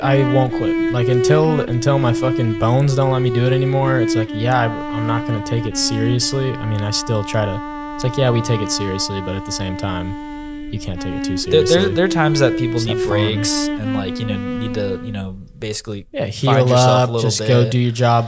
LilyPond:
\new Staff \with { instrumentName = "viola" } { \time 4/4 \tempo 4 = 126 d'4 e'4 fis'4 b8 e'8~ | e'2 fis'2 | e'4 d'2. | cis'4 d'2.~ |
d'1~ | d'2. cis'4 | fis'4 e'2 fis'8 e'8 | d'4 c'8 b2~ b8 | }